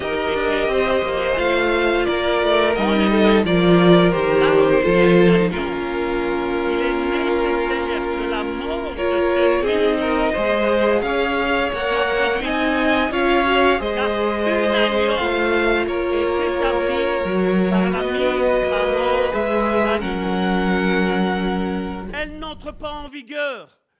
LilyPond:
<<
  \new Staff \with { instrumentName = "violin" } { \time 4/4 \tempo 4 = 87 dis''2 f''4 d''4 | dis''4 d''4 c''2 | ais'1~ | ais'4 cis''4 dis''2 |
f''4 fis''4 gis''4 f''4 | dis''2 f''4 cis''4~ | cis''2 dis''2 | e''4 fis''2. | }
  \new Staff \with { instrumentName = "violin" } { \time 4/4 ais'4 c''2 ais'4~ | ais'8 a'8 ais'2 a'4 | f'1~ | f'4 ais'4 gis'8 ais'8 c''4 |
cis''2 dis''4 cis''4 | c''2. ais'4~ | ais'2 b'2~ | b'4 ais'2. | }
  \new Staff \with { instrumentName = "viola" } { \time 4/4 g'2 f'2 | dis'4 f'4 g'4 f'8. dis'16 | cis'1~ | cis'4 f'4 dis'4 gis'4~ |
gis'4 ais'4 dis'4 f'8 fis'8 | gis'2 f'2~ | f'4 fis'2. | gis'4 cis'2. | }
  \new Staff \with { instrumentName = "cello" } { \time 4/4 dis'8 d'8 c'8 ais8 a4 ais8 a8 | g4 f4 dis4 f4 | ais1~ | ais2 c'4 gis4 |
cis'4 ais4 c'4 cis'4 | gis2 a4 ais4~ | ais4 fis4 b4 ais4 | gis4 fis2. | }
>>